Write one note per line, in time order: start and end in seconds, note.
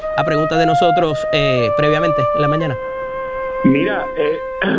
0.00 0.52 D#5
0.52 1.04 F5
1.06 1.57 D#5
1.57 2.59 D5
2.59 4.66 C5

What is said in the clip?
a preguntas de nosotros eh, previamente en la mañana. Mira, eh,